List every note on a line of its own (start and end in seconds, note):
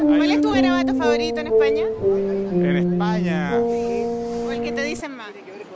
0.00 0.50 D4
0.52 1.01 C4
1.01 1.48 A#3
1.48 1.98 A3
2.00 2.50 G3
2.50 3.49 F3
3.49 4.99 A#3